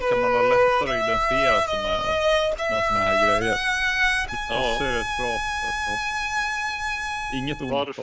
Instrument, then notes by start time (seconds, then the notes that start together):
violin
0.00 B4
0.86 E5
1.67 D#5
2.58 E5
3.41 F#5
4.28 G#5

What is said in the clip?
kan man ha lättare att identifiera sig med, med såna här grejer. Det Ja. passar ju rätt bra för, för honom. Inget ont Varför?